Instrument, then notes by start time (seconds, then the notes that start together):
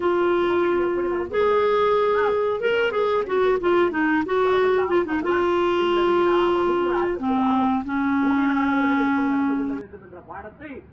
clarinet
0.00 F4
1.30 G#4
2.60 A#4
2.91 G#4
3.26 F#4
3.60 F4
3.90 D#4
4.25 F#4
4.88 F4
5.05 D#4
5.23 F4
7.19 C4
7.84 C#4